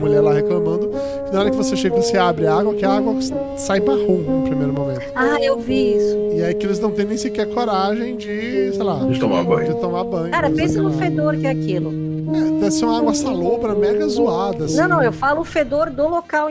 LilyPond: \new Staff \with { instrumentName = "tuba" } { \time 4/4 \tempo 4 = 127 gis2 cis'4 c'4 | ais4 gis4 c'4 cis'4 | gis4 c'4 cis'4 ais4 | gis1~ |
gis2 g4 c'4 | ais2 dis2~ | dis2 dis'4. d'8 | c'8 ais8 gis4 ais4 dis4 | }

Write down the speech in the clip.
mulher lá reclamando que na hora que você chega, você abre a água, que a água sai marrom no primeiro momento. Ah, eu vi isso. E aí que eles não têm nem sequer coragem de, sei lá, De tomar de banho. tomar banho. Cara, de pensa no aquela água. fedor que é aquilo. É, deve ser uma água salobra mega zoada, assim. Não, não, eu falo o fedor do local